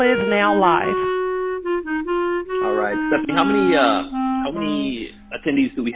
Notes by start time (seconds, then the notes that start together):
0.00 A#4
0.40 D#4
0.60 F4
0.80 F#4
1.62 F4
1.83 D#4
2.04 F4
2.45 F#4
2.86 D#4
3.24 C#4
4.09 C4
4.50 G#3